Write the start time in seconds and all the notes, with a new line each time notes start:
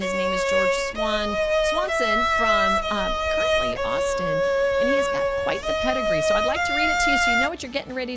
0.00 C#5
0.95 D#5
1.87 E5
2.81 D#5
3.76 C#5
5.62 D#5
6.55 F5